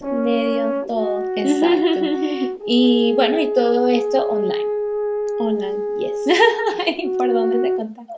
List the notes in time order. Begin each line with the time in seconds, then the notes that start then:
0.01 C#4
0.88 F#4
2.59 G#4
6.95 F#4